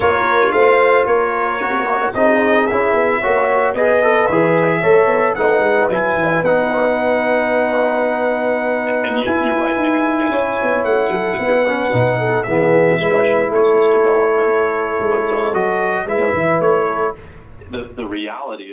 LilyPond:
<<
  \new Staff \with { instrumentName = "trumpet" } { \time 4/4 \tempo 4 = 112 cis''4 f''4 cis''2 | dis''4 e''2 dis''4 | e''2 fis''4 gis''4 | fis''1~ |
fis''4~ fis''16 gis''2~ gis''8.~ | gis''16 fis''2. e''8.~ | e''4~ e''16 cis''2~ cis''8.~ | cis''4 dis''4 e''4 cis''4 | }
  \new Staff \with { instrumentName = "horn" } { \time 4/4 ais'4 c''4 ais'2 | gis'2 cis''4 b'4~ | b'4 cis''4 b'2~ | b'1~ |
b'2.~ b'16 cis''8.~ | cis''8. a'8 b'4. a'8 gis'8.~ | gis'16 b'4 a'2~ a'8.~ | a'2 b'4. a'8 | }
  \new Staff \with { instrumentName = "trombone" } { \time 4/4 f'2. fis'4 | dis'4 e'4 fis'4 gis'8 a'8 | gis'4 a'4 dis'4 e'4 | dis'1~ |
dis'4~ dis'16 e'2~ e'8.~ | e'4.~ e'16 cis'8 dis'4 b8.~ | b16 e'2.~ e'8.~ | e'4 fis'4 e'2 | }
  \new Staff \with { instrumentName = "tuba" } { \time 4/4 ais4 a4 ais2 | c'4 cis'8 b8 ais4 b4 | e4 a8 b8 a8 gis8 fis8 e8 | b1~ |
b4~ b16 e'4 dis'4 cis'8 b16~ | b16 a8 fis8 b4 b,4 e8.~ | e16 gis4 a2~ a8. | gis4 fis4 gis8 e8 a4 | }
>>